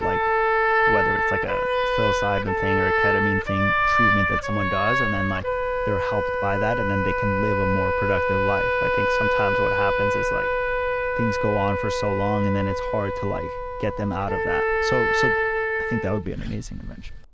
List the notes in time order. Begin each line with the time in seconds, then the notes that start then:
0.00 A4
1.47 B4
2.46 A4
3.46 D5
4.42 C#5
5.43 B4
14.27 A4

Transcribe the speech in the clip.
like whether it's like a psilocybin thing or a ketamine thing treatment that someone does and then like they're helped by that and then they can live a more productive life i think sometimes what happens is like things go on for so long and then it's hard to like get them out of that. So so I think that would be an amazing invention.